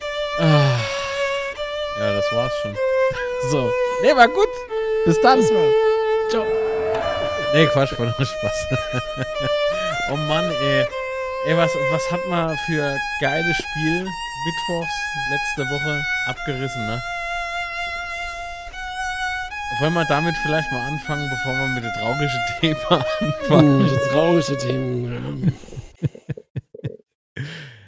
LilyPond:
\new Staff \with { instrumentName = "violin" } { \time 4/4 \tempo 4 = 77 d''4 cis''4 d''4. c''8 | b'2 a'2~ | a'4 d''4 dis''2 | d''8 dis''16 f''16 dis''8 d''8 c''2 |
gis''4 g''8 gis''8 ais''4 gis''4 | fis''4 f''2. | fis''4 gis''2 fis''4 | f''4 dis''4 cis''2 | }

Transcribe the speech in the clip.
Ah, ja, das war's schon. so. Nee, war gut. Bis dann. Das war's. Ciao. Nee, Quatsch, war nur Spaß. oh Mann, ey. Ey, was, was hat man für geiles Spiel mittwochs letzte Woche abgerissen, ne? Wollen wir damit vielleicht mal anfangen, bevor wir mit dem traurigen Thema anfangen? Mhm, Traurige Themen. Ja.